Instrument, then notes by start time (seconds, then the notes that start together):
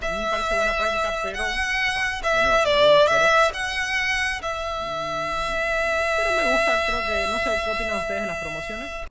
violin
0.01 E5
1.33 F#5
2.23 E5
2.65 D5
3.07 E5
3.53 F#5
4.42 E5